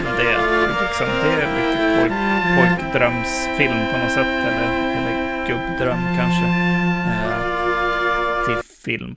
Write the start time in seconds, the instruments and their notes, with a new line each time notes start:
0.00 cello A#3 F4, viola D5, oboe F5
0.34 cello A3
0.70 cello A#3 A#4
1.06 cello C4
1.39 cello A#3 E4, viola C5, oboe G5
1.77 cello A3
2.08 cello G3 F4, oboe A5
2.42 cello F3
2.76 cello C4 E4, oboe G5
5.87 cello F3 F4, oboe A5
7.24 cello A#3, viola D5, oboe F5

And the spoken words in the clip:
väl det. Liksom, det är lite pojk, pojkdrömsfilm på något sätt. Eller, eller gubbdröm kanske. Eh, till film